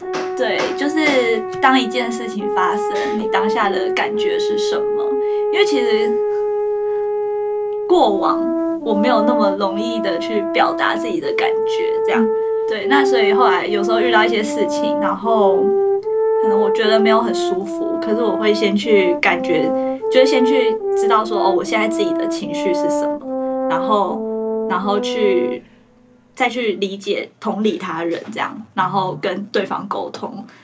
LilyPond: \new Staff \with { instrumentName = "horn" } { \time 4/4 \tempo 4 = 75 fis'2. gis'4 | a'8 fis'8 gis'2.~ | gis'2 e'4 d'4 | e'2 a'2 |
g'4 f'4 d'4 g'4 | a'4 g'8 f'8 e'4. d'8 | c'4 a'4 g'8 f'8 e'4 | d'4 c'4 a4 b4 | }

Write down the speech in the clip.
对，就是当一件事情发生，你当下的感觉是什么？因为其实过往我没有那么容易的去表达自己的感觉，这样对。那所以后来有时候遇到一些事情，然后可能我觉得没有很舒服，可是我会先去感觉，就是先去知道说哦，我现在自己的情绪是什么，然后然后去再去理解、同理他人，这样，然后跟对方沟通。